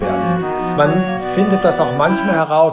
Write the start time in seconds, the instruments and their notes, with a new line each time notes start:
0.00 cello F#3, clarinet A#3 F#4, saxophone C#4
0.21 cello F3
0.40 cello D#3, clarinet B3, saxophone D#4
0.61 cello F3
0.80 cello F#3, saxophone F#4, clarinet C#5
1.04 clarinet A#3
1.20 cello B2, clarinet B3 D5
1.62 cello B3
2.01 cello C#4, saxophone E4, clarinet E4 G5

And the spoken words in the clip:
werden. Man findet das auch manchmal heraus,